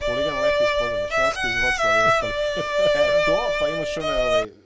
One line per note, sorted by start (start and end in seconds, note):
0.00 1.10 D5
1.10 1.32 E5
1.35 1.77 F#5
1.77 2.21 E5
2.21 3.99 D5
4.00 4.44 D#5